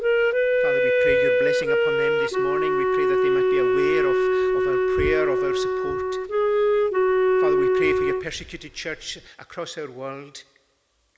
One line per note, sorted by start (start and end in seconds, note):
0.00 0.32 A#4
0.32 1.64 B4
1.64 2.30 A#4
2.31 6.26 F#4
6.28 6.91 G#4
6.91 8.23 F#4